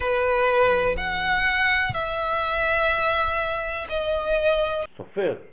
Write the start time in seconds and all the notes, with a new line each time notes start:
0.00 B4
0.97 F#5
1.93 E5
3.89 D#5